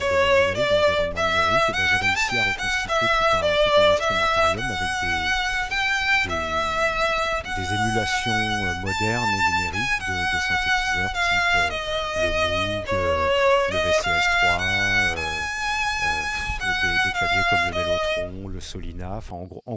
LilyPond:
\new Staff \with { instrumentName = "violin" } { \time 4/4 \tempo 4 = 105 cis''4 d''4 e''4 fis''8 g''16 a''16 | g''8 fis''8 e''4 d''4 e''4 | fis''2 g''4 e''4~ | e''4 fis''2~ fis''8 a''8~ |
a''4 gis''8 fis''2 f''8~ | f''8 dis''2 cis''4. | dis''8 f''4 fis''4 gis''4.~ | gis''4 fis''4 f''4 dis''4 | }